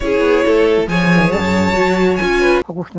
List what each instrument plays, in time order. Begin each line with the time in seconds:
0.00 cello C#4, viola E4, violin G#4 C#5
0.20 cello B3
0.45 cello A3, violin A4
0.87 cello F3, viola G#4, violin C#5 G#5
1.31 cello F#2, violin A5
1.72 cello F#3, viola F#4
2.15 cello C#4, viola F4, violin G#5
2.40 violin B4